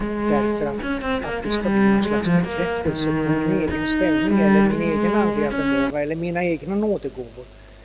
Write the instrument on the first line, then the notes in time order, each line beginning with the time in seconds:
cello
0.00 G#3
0.82 C#4
1.01 C4
1.23 A#3
1.44 G#3
1.64 G3
2.03 G#3
2.25 F3
2.44 A#3
2.86 D#3
3.70 D#4
4.30 G3
4.70 G#3
5.50 C#4